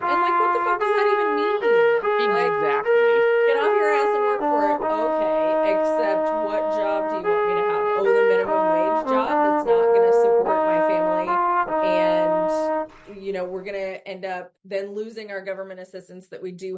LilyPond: \new Staff \with { instrumentName = "trombone" } { \time 4/4 \tempo 4 = 149 f'2 gis'2 | ais'4 gis'2 ais'4~ | ais'4 gis'2 d'4 | dis'1~ |
dis'2 gis'2 | ais'4 dis'4. c'8 d'4 | ais2 dis'2 | f'4 dis'2. | }